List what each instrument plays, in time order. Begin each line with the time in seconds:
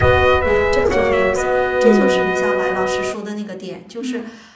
0.00 double bass B3, horn F#4 B4, trumpet D#5
0.41 double bass G#3, horn G#4, trumpet E5
0.89 double bass A#3, horn F#4 C#5, trumpet F#5
1.12 trumpet E5
1.34 double bass B3, horn B4, trumpet D#5